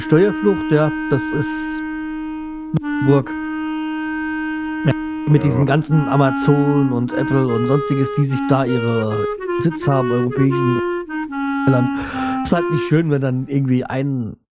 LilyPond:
\new Staff \with { instrumentName = "clarinet" } { \time 4/4 \tempo 4 = 149 dis'1~ | dis'2. d'4 | dis'1~ | dis'2~ dis'8 cis'4.~ |
cis'4. dis'4 gis'4.~ | gis'8 cis'4 ais'4 gis'8. fis'16 f'8 | dis'16 f'16 fis'4 gis'16 fis'16 f'4. dis'8 | cis'2 c'4 f'4 | }